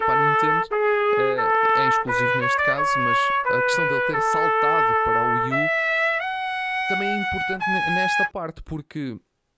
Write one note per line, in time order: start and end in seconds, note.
0.00 0.68 A4
0.71 1.36 G#4
1.36 2.05 A4
2.07 2.40 B4
2.40 2.58 C#5
2.58 2.75 D5
2.76 3.45 C#5
3.45 4.13 B4
4.13 5.50 A4
5.50 6.19 E5
6.20 7.58 F#5
7.59 8.28 G#5